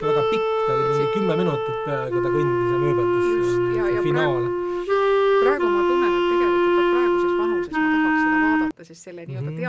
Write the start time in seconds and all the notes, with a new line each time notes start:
0.00 A4
2.08 F4
4.86 G4
5.57 F4
7.71 D#4